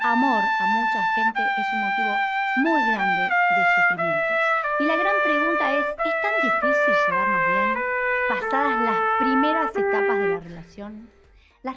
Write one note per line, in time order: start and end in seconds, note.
0.00 1.32 A5
1.34 2.65 G5
2.65 2.98 A5
2.98 3.30 G5
3.30 3.96 F5
3.97 4.63 E5
4.63 5.95 D5
5.98 6.61 E5
6.61 7.11 D5
7.11 7.75 C5
7.75 8.41 B4
8.41 9.73 A4
9.75 10.41 G4